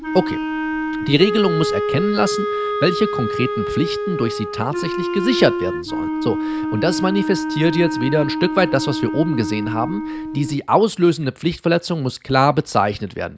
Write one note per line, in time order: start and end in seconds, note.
0.00 1.16 D#4
1.16 4.69 G#4
4.70 5.84 F4
5.84 10.55 D#4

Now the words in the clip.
Okay, Die Regelung muss erkennen lassen, welche konkreten Pflichten durch sie tatsächlich gesichert werden sollen. So, und das manifestiert jetzt wieder ein Stück weit das, was wir oben gesehen haben. Die sie auslösende Pflichtverletzung muss klar bezeichnet werden.